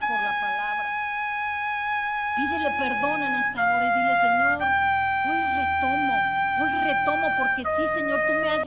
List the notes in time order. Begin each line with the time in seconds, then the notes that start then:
0.00 G#5
3.56 F5
4.59 G5
7.64 D#5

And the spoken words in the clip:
por la palabra. Pídele perdón en esta hora y dile, Señor, Hoy retomo, hoy retomo porque sí, Señor, tú me has